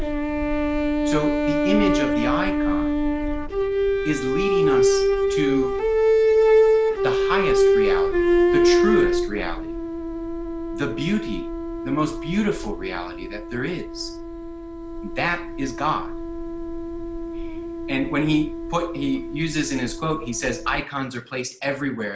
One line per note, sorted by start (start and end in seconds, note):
0.00 3.46 D4
3.50 5.78 G4
5.78 6.94 A4
6.96 8.11 G4
8.11 9.26 F4
9.26 20.80 E4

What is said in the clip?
So the image of the icon is leading us to the highest reality, the truest reality, the beauty, the most beautiful reality that there is. That is God. And when he put, he uses in his quote, he says, icons are placed everywhere